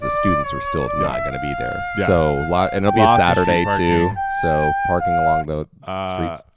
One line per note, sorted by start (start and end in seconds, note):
0.00 0.43 D5
0.43 0.86 C#5
0.86 1.08 D5
1.11 1.30 E5
1.30 2.82 F5
2.85 3.25 G5
3.25 4.12 A5
4.15 4.99 G5
4.99 5.42 F5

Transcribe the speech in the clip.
the students are still Yeah. not going to be there. Yeah. So lot, and it'll be Lots a Saturday too. So parking along the Uh, streets.